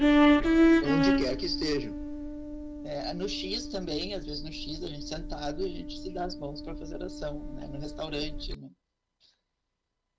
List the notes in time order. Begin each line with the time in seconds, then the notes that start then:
0.00 D4
0.44 E4
0.85 C#4
1.23 D4